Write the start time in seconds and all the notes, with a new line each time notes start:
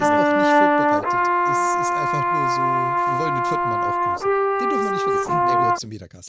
0.00 D4
1.04 F4
4.21 G4
5.28 F4